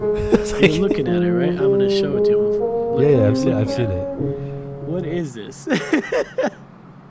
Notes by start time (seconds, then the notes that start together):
0.00 G#3
1.05 F3
1.57 G3
2.12 G#3
2.60 A#3
3.13 C4
3.65 C#4
4.19 C#3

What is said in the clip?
It's You're looking at it, right? I'm gonna show it to you. Look- yeah, yeah, I've seen I've seen at it. What is this?